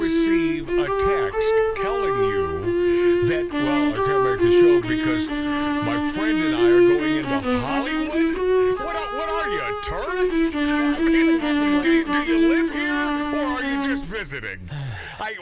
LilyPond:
\new Staff \with { instrumentName = "viola" } { \time 4/4 \tempo 4 = 137 e'4. f'8 g'4 a'4 | g'2 f'2 | d'4 g'4 f'4 dis'4 | d'2 dis'4 f'4 |
dis'8 cis'8 b8 cis'8 dis'8 e'8 fis'4 | gis'2. fis'8 e'8 | d'4 e'4 d'4 e'8 d'8 | e'4 d'2 cis'4 | }